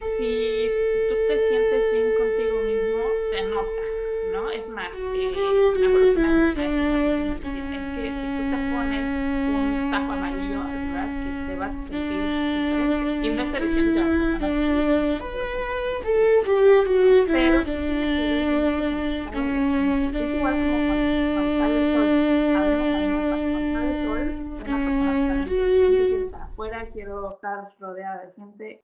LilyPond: \new Staff \with { instrumentName = "viola" } { \time 4/4 \tempo 4 = 73 a'1~ | a'2 fis'8 g'8 fis'8 e'8 | d'4 cis'2.~ | cis'2~ cis'8 d'4.~ |
d'8 e'4 d'4 b'4 a'8 | g'8 fis'8 e'8 d'2 cis'8~ | cis'8 d'2.~ d'8~ | d'2 cis'4 fis'4 | }